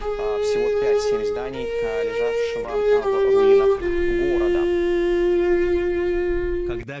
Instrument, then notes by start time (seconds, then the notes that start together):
viola
0.00 G#4
1.53 A#4
2.69 G#4
3.02 G4
3.80 F4